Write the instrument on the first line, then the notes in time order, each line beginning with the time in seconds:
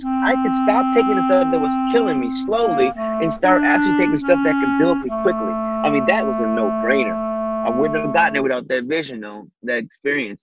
clarinet
0.00 C4
2.51 A#3
2.94 A3
3.43 D4
4.19 C#4
5.07 A3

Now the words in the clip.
I could stop taking the stuff that was killing me slowly and start actually taking stuff that could build me quickly. I mean, that was a no-brainer. I wouldn't have gotten it without that vision, though, that experience.